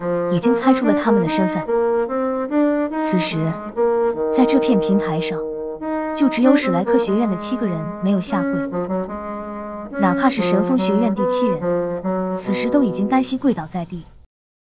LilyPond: \new Staff \with { instrumentName = "bassoon" } { \time 4/4 \tempo 4 = 145 f4 ais8 c'8 d'8 ais8 dis'4 | ais4 c'4 d'4 dis'4 | gis4 ais4 dis2~ | dis2 dis'4. d'8 |
c'8 ais8 gis2. | cis'4 f8 fis8 gis2 | cis'4 f4 fis4 b4 | f4 fis4 b,2 | }